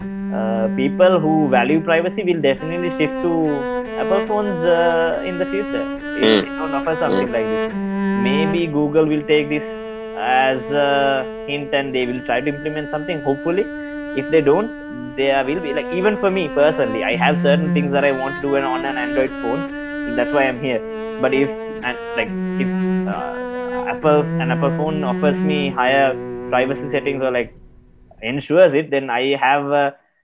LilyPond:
\new Staff \with { instrumentName = "cello" } { \time 4/4 \tempo 4 = 70 g2. c'4 | b8 a8 b4 cis'4 d'8 cis'8 | b8 a8 g4 a2~ | a2 d'2~ |
d'2 b4 c'4 | f4 f'8 e'8 d'8 cis'8 d'4 | a4. ais8 fis4 b4 | e4 fis4 b,2 | }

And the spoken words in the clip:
uh, people who value privacy will definitely shift to Apple phones uh, in the future if Mm. they don't offer something like this. Maybe Google will take this as a hint and they will try to implement something. Hopefully, if they don't, there will be like even for me personally, I have certain things that I want to do on- on an Android phone. That's why I'm here. But if and like if uh, Apple an Apple phone offers me higher privacy settings or like ensures it, then I have a